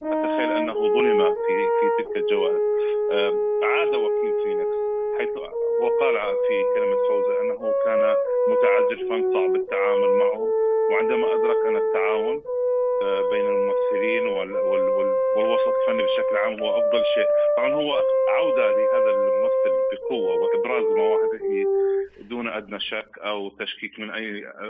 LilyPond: \new Staff \with { instrumentName = "horn" } { \time 4/4 \tempo 4 = 87 dis'4 gis'4 ais'4 gis'4~ | gis'1 | ais'4 b'2 cis''4 | b'4 fis'4 b'4 a'4~ |
a'2 b'2~ | b'4 c''2. | d''2 c''2~ | c''4 ais'4 a'4 g'4 | }